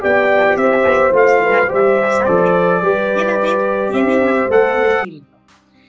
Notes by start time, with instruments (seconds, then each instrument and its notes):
0.00 tuba B3, trombone G4, horn D5, trumpet G5
0.56 tuba C4, horn C5, trumpet E5
0.85 tuba B3
1.12 tuba A3, trombone F4, trumpet F5
1.43 horn B4
1.68 tuba G3, trombone G4, horn C5, trumpet E5
2.25 tuba F3, trombone A4, trumpet D5
2.81 tuba G3, trombone G4, horn B4
3.92 tuba C4, horn C5, trumpet E5
4.49 tuba A3, trombone A4, trumpet F#5